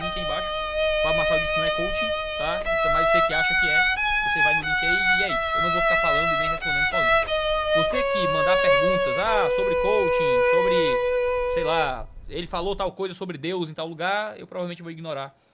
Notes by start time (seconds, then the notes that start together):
0.00 D#5
2.65 E5
3.30 F#5
3.96 G#5
4.63 F#5
5.28 E5
6.61 F#5
6.92 E5
7.27 D#5
7.92 C#5
9.25 B4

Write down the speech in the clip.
link aí embaixo. O Pablo Massal disse que não é coaching, tá? Então, mas você que acha que é, você vai no link aí e é isso. Eu não vou ficar falando e nem respondendo polêmica. Você que mandar perguntas, ah, sobre coaching, sobre, sei lá, ele falou tal coisa sobre Deus em tal lugar, eu provavelmente vou ignorar